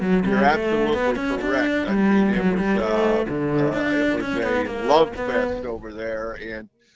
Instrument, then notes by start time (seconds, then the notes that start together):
cello
0.00 F#3
0.25 G3
0.49 A3
0.93 B3
1.15 C#4
1.41 D4
1.86 G3
2.35 F#3
2.57 G3
2.80 A3
3.29 D3
3.73 D4
4.20 C#4
4.42 B3
4.65 A#3
5.16 B3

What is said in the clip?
you're absolutely correct. I mean, it was uh, uh, it was a love fest over there, and